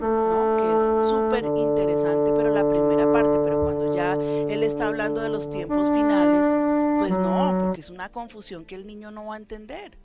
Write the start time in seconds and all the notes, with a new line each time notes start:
0.00 A3
1.40 D3
5.68 D4
7.08 F#3